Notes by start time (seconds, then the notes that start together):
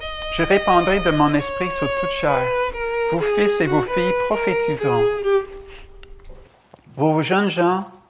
0.00 D#5
1.38 C#5
2.26 B4
2.73 A#4
3.19 G#4
3.65 F#4
3.87 B4
4.32 A#4
4.79 G#4
5.23 G4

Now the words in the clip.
je répandrai de mon esprit sur toute chair. Vos fils et vos filles prophétiseront. Vos jeunes gens